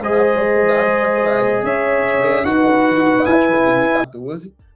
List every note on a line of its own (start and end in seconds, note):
0.00 1.62 G#3
0.00 2.44 G#4
0.00 1.64 C5
0.00 1.64 D#5
1.62 2.43 C#4
1.62 2.45 C#5
1.62 2.44 E5
2.44 3.25 D#4
2.44 3.26 F#4
2.44 4.04 B4
2.44 3.25 F#5
3.25 4.04 E4
3.25 4.04 G#5